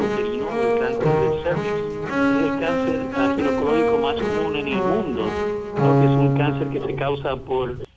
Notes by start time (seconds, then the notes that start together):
0.00 G#3
0.49 A#3
1.04 D#3
1.55 G#3
2.09 C#4
2.62 C4
3.12 C#4
3.40 C4
3.67 A#3
4.21 G#3
4.72 F#3
5.25 G#3
5.78 C#3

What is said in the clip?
uterino o el cáncer del cervix es el cáncer ah, ginecológico más común en el mundo, ¿no? que es un cáncer que se causa por